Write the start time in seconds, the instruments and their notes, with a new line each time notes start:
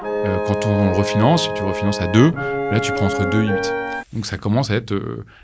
0.00 tuba G#3, trombone D#4, horn C5, trumpet G#5
2.32 tuba C#3, trombone C#4, horn G#4, trumpet F5
2.91 tuba C#4
3.17 tuba C4
3.46 tuba A#3, horn A#4, trumpet G5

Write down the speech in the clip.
Euh, quand on, le refinance, si tu le refinances à 2, là, tu prends entre 2 et 8. Donc ça commence à être, euh,